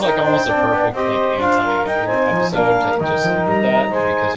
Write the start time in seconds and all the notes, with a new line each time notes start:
0.00 D#4 A#4 G5
0.22 D4 C5
0.46 C4 D4 D5
0.71 B3
0.92 C4 G4 C5 D#5
1.37 D4 F4 F5
1.62 A#4
1.85 D#4 G5
2.05 C4 C5 G#5
2.30 F3
2.52 A#3 D4 A#4 F5
2.99 D#3 D#4 G5
3.22 F3
3.45 G3 A#5
3.90 G#3 C5 G#5